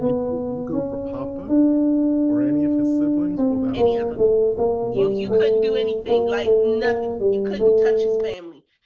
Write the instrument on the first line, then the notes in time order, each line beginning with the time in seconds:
tuba
0.00 B3
0.73 C#4
1.48 D4
3.37 C4
3.77 A#3
4.17 A3
4.57 A#3
4.94 G3
5.29 A3
6.07 A#3
6.43 A3
6.81 A#3
7.19 G3
7.59 A3